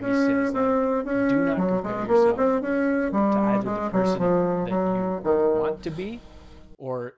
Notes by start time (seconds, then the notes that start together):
0.00 C#4
0.52 C4
1.04 C#4
1.56 F#3
1.83 G#3
2.07 A#3
2.36 C4
2.61 C#4
3.12 G3
3.64 G#3
3.92 F#3
4.18 F3
4.69 F#3
5.23 D#3